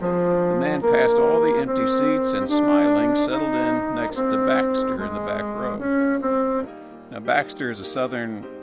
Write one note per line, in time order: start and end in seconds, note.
0.00 0.81 F3
0.81 1.64 A#3
1.66 2.48 C4
2.48 3.29 D4
3.29 4.12 D#4
4.14 4.98 C4
4.98 5.78 G#3
5.78 6.20 C#4
6.21 6.63 C4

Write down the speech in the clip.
The man passed all the empty seats and, smiling, settled in next to Baxter in the back row. Now, Baxter is a southern,